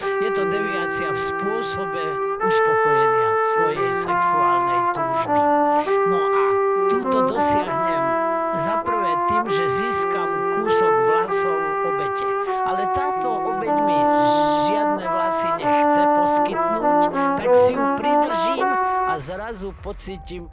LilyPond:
\new Staff \with { instrumentName = "trombone" } { \time 4/4 \tempo 4 = 100 g'1 | a'2~ a'16 g'8 f'4~ f'16~ | f'16 e'8 d'4 g'2 c'16~ | c'16 d'8 e'2 f'4 g'16~ |
g'4.~ g'16 a'4 g'4~ g'16~ | g'8. fis'2 d'4~ d'16~ | d'4 e'4 d'4. e'8 | d'8 cis'8 b8 cis'8 d'8 e'8 fis'4 | }